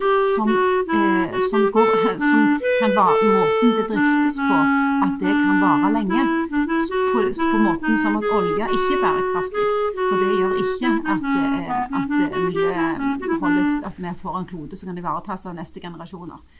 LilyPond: \new Staff \with { instrumentName = "clarinet" } { \time 4/4 \tempo 4 = 139 g'4 fis'4 e'4 fis'8 g'8 | a'4 d'4 b'4 a'4~ | a'4 d'4 cis'2 | d'2 e'4 d'8 e'8 |
fis'4 e'4 dis'4 gis'4 | fis'2 gis'4 fis'4~ | fis'4 e'8 dis'8 cis'4 b8 cis'8 | d'8 fis'8 g'8 e'8 cis'8 fis'16 e'16 d'4 | }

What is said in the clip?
som Eh, som, går, som, kan være måten det driftes på, at det kan vare lenge. På, på måten som at olje ikke er bærekraftig. For det gjør ikke at, eh, at eh, miljøet holdes, at vi får en klode som kan ivaretas av neste generasjoner.